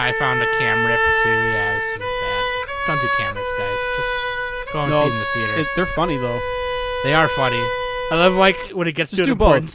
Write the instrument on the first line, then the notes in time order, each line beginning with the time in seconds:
oboe
0.01 A4
1.99 B4
2.67 C#5
3.34 B4
4.65 C#5
6.00 B4